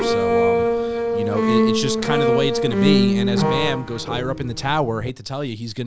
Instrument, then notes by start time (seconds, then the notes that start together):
double bass
0.00 A#3
1.35 A3
2.04 A#3
2.71 G3
3.39 D#3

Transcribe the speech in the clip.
So, um, you know, it, it's just kind of the way it's going to be. And as Bam goes higher up in the tower, hate to tell you, he's going